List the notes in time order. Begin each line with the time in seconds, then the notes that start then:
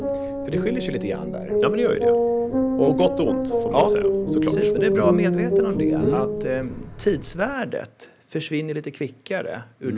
0.00 C#4
0.52 F#3
1.48 G#3
2.00 A#3
2.52 C4
3.00 C#4
3.26 C4
3.50 A#3
3.76 G#3
4.00 G3
4.26 D#3
4.50 G#3
4.76 G3
5.02 F3
5.49 G3
5.75 D#3
6.01 G#3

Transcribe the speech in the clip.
För det skiljer sig lite grann där. Ja, men det gör ju det. Och på gott och ont får man Ja, säga såklart. Precis, men det är bra medveten om det. Mm. Att eh, tidsvärdet försvinner lite kvickare ur Mm.